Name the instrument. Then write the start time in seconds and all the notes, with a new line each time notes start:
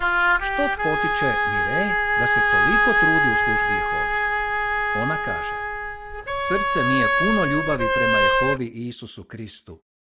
oboe
0.00 F4
0.39 G4
0.77 G#4
6.26 C#5
7.79 C5